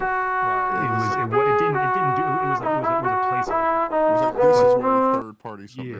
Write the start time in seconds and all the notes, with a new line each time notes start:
0.00 F#4
1.32 G#4
1.74 F#4
2.62 D#4
2.82 E4
3.03 F#4
3.49 E4
3.90 D#4
4.36 B3
4.80 C4